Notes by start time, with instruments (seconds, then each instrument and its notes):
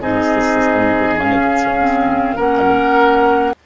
0.00 bassoon C4, clarinet D#4, oboe G#4, flute D#5
1.16 bassoon C#4, clarinet C#4, flute F5
1.79 clarinet C4
2.35 bassoon A#3, clarinet C#4, oboe A#4, flute F#5